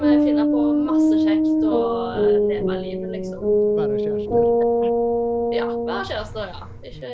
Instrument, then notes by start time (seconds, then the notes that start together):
tuba
0.00 D4
0.85 D#4
1.71 A#3
2.15 G#3
2.60 F#3
3.40 G#3
4.30 A#3